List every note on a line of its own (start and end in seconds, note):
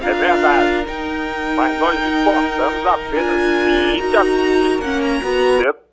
0.00 0.86 D4
0.00 0.85 F4
0.00 5.64 A#4
0.00 0.83 F5
0.85 3.14 D#4
0.85 3.13 D#4
0.85 3.14 G5
3.13 3.96 D4
3.13 3.98 F4
3.13 3.97 G#5
3.97 4.78 D#4
3.97 4.81 F#4
3.97 4.80 A#5
4.78 5.20 A#3
4.78 5.22 C#4
4.78 5.01 F#5
5.01 5.63 A#5
5.22 5.64 B3
5.22 5.64 F#4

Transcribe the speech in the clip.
É verdade. Mas nós exportamos apenas 20% a 25%,